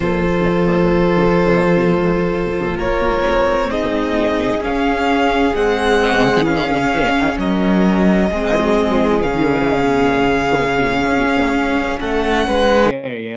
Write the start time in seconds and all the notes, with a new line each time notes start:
0.00 F3 F4 A4 C5
2.77 A#3 A#4 C#5
3.20 C4
3.70 D#4 G#4 D#5
4.60 C#4 F5
5.54 G#3 C4 F#5
6.44 C#4 F5
7.38 F#3 A#4 D#5
8.30 G#3 C4 G#4
9.21 C#3 C#4 F5
11.06 C#4
12.00 A3 A4 F#5
12.47 G#3 B4